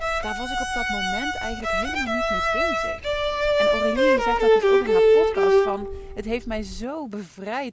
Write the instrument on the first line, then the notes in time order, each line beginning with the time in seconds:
violin
0.00 E5
0.22 F#5
1.63 E5
1.84 F#5
1.94 G5
2.05 E5
3.03 D5
3.95 C5
4.18 A#4
4.39 A4
4.62 G4
4.86 A4
5.34 G4